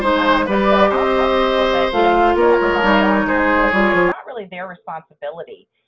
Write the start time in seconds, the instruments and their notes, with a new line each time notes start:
0.00 bassoon G#3, clarinet D#4, oboe C5, flute C5
0.46 bassoon G3, clarinet G4, oboe B4, flute D5
0.89 bassoon C4, oboe C5, flute D#5
1.92 bassoon A3, clarinet F4, flute F5
2.35 bassoon A#3, oboe A#4, flute C#5
2.60 bassoon G#3
2.81 bassoon G3, clarinet D#4
3.25 bassoon G#3, oboe G#4, flute C5
3.70 bassoon G3, clarinet F4, flute C#5
3.93 bassoon F3